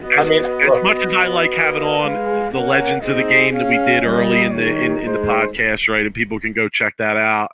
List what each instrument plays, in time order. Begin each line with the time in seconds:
0.00 cello B3, horn F#4 B4, flute D#5
1.52 cello A#3
2.00 cello G#3, horn G#4, flute F5
2.51 cello A#3, horn C#4 A#4, flute F#5
2.99 cello C4, horn D#4 G#4, flute D#5
3.50 horn C#4, cello C#4, flute F5
4.01 cello G3, horn A#4, flute D#5
4.26 horn A#3
4.50 cello D#3, horn D#4 G#4, flute C#5
4.77 horn G4
5.04 cello G#3, horn G#4, flute C5